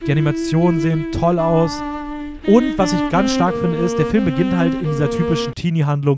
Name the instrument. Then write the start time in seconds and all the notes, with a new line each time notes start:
viola
0.01 E4
1.36 D4
2.44 D#4
2.79 D4
3.12 C4
3.46 A#3
4.14 C4
4.84 A#3